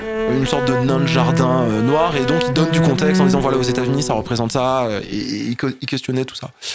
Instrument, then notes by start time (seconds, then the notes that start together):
cello
0.00 A3
0.44 B3
0.87 E3
1.70 A#3
2.13 B3
2.54 E3
2.95 F#3
3.39 B2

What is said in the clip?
une sorte de nain de jardin euh, noir et donc il donne du contexte en disant voilà aux États-Unis ça représente ça euh, et, il, questionnait tout ça.